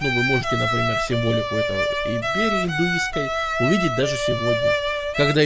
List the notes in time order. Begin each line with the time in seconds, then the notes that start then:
0.00 G5
0.42 E5
1.10 D5
2.21 E5
2.68 F#5
3.12 E5
4.02 D5
5.14 E5